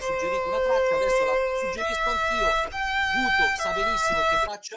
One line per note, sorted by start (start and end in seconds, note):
0.00 1.77 C5
1.77 2.66 E5
2.72 3.58 G5
3.58 4.48 E5